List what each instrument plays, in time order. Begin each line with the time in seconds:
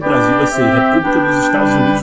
0.00 bassoon B3, clarinet D4, oboe G4, flute D5
0.51 clarinet C4, bassoon C4, flute E5
1.00 bassoon B3, clarinet D4, flute G5
1.52 bassoon G3, oboe B4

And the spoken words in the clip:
Brasil vai ser República dos Estados Unidos